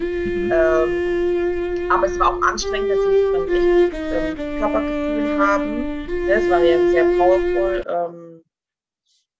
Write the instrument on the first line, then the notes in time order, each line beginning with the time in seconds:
viola
0.00 F4
2.61 G4
3.47 F4
3.91 D#4
4.36 D4
6.08 F4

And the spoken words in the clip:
Mhm. Ähm, aber es war auch anstrengend, dazu muss man ein echt gutes Körpergefühl haben. Ne, es war ja sehr powerful,